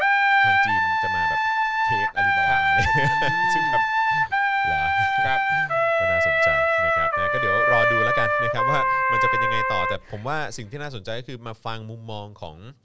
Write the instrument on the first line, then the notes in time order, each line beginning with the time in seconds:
trumpet
0.00 G5
0.67 A5
2.15 G5
2.84 A5
4.31 G5
5.69 E5
7.11 D5
8.56 C5